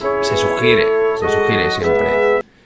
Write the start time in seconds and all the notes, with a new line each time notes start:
0.00 C#4 E4 G#4 C#5
0.29 B3
0.60 A3 A4
1.20 G#3 F#4 D#5
1.48 F#3
1.79 G#3 B3 G#4 E5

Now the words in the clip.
Se sugiere, se sugiere siempre.